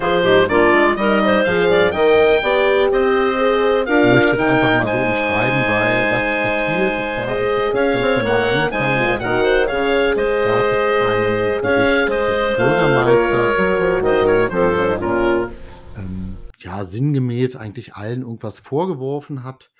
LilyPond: <<
  \new Staff \with { instrumentName = "oboe" } { \time 4/4 \tempo 4 = 124 c''4 d''4 dis''4 f''4 | g''2 dis''2 | f''4 g''4 gis''2~ | gis''2. dis''4 |
f''4 fis''4 gis''4 fis''4 | f''4 dis''2. | f''4 dis''4 f''4 cis''4~ | cis''4 dis''8 cis''8 c''4 ais'4 | }
  \new Staff \with { instrumentName = "clarinet" } { \time 4/4 gis'8 g'8 f'4 ais'8 c''4 d''8 | dis''4 d''4 c''2 | ais'2 c''2~ | c''1 |
cis''2 c''4 ais'8 c''8 | cis''4 c''2. | cis''4 c''2 ais'4~ | ais'4 c''8 ais'8 a'4 f'4 | }
  \new Staff \with { instrumentName = "horn" } { \time 4/4 f'8 dis'8 d'4 dis'4 gis'4 | ais'4 g'2 gis'4 | f'4 dis'2.~ | dis'2. gis'4~ |
gis'4 ais'4 dis'8 f'8 fis'4 | gis'1~ | gis'2 f'2 | fis'2 c'8 cis'16 dis'16 cis'4 | }
  \new Staff \with { instrumentName = "bassoon" } { \time 4/4 f4 ais8 gis8 g4 f4 | dis4 b4 c'2 | d'4 dis'4 gis2~ | gis1 |
cis'8 c'8 ais4 gis4 dis4 | cis4 gis2. | cis'4 gis4 a4 ais8 gis8 | fis8 f8 dis4 f4 ais,4 | }
>>